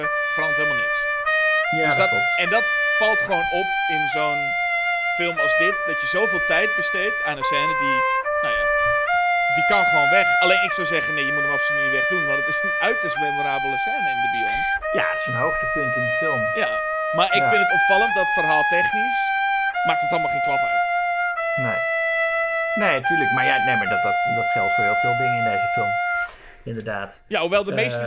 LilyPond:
\new Staff \with { instrumentName = "trumpet" } { \time 4/4 \tempo 4 = 73 d''4. dis''8 f''4 d''4 | g''4 f''4. dis''8 d''4~ | d''4 c''4 d''4 f''4~ | f''4 d''2. |
g''2 dis''2~ | dis''4 f''8 g''8 gis''4 g''4 | f''2 e''2 | g''4 f''2. | }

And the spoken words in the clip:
Er verandert helemaal niks. Ja, dus dat, dat, klopt. En dat valt gewoon op in zo'n film als dit. Dat je zoveel tijd besteedt aan een scène die. Nou ja. Die kan gewoon weg. Alleen ik zou zeggen, nee, je moet hem absoluut niet wegdoen. Want het is een uiterst memorabele scène in de Beyond. Ja, het is een hoogtepunt in de film. Ja, maar ik Ja. vind het opvallend dat verhaal technisch maakt het allemaal geen klap uit. Nee. Nee, tuurlijk. Maar ja, nee, maar dat, dat, dat geldt voor heel veel dingen in deze film. Inderdaad. Ja, hoewel de meeste Eh.